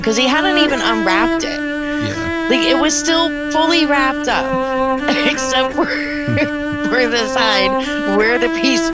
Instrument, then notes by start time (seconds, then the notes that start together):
cello
0.01 C#4
0.32 D4
0.72 E4
1.41 D4
2.13 E4
2.85 D4
4.30 C4
4.99 D4
5.35 C4
5.71 D4
7.16 C4
7.84 D4
8.23 E4